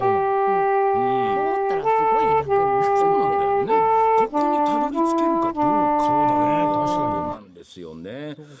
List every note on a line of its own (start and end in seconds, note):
0.00 1.82 G4
1.82 2.43 A4
2.45 3.66 G4
3.66 4.27 A4
4.29 4.90 D4
4.91 5.52 E4
5.52 7.36 D4